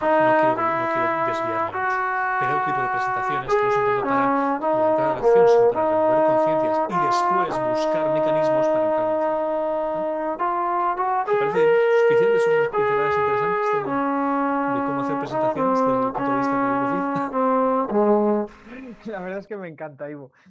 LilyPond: \new Staff \with { instrumentName = "trombone" } { \time 4/4 \tempo 4 = 104 dis'4 e'2 fis'4~ | fis'2 gis'4 cis'4 | dis'4 ais4 dis'2 | f'4 dis'2.~ |
dis'2 f'4 fis'8 gis'8 | ais'2 gis'2 | cis'2~ cis'8 dis'8 c'4 | cis'2 c'4 gis4 | }